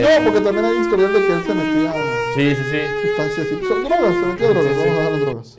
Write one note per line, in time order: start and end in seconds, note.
0.01 0.49 D#4
0.51 0.97 F4
0.97 1.45 G4
1.45 1.92 D#4
1.92 2.41 A#4
2.44 3.61 G#4
3.61 3.85 F#4
3.88 4.37 F4
4.38 5.33 G#4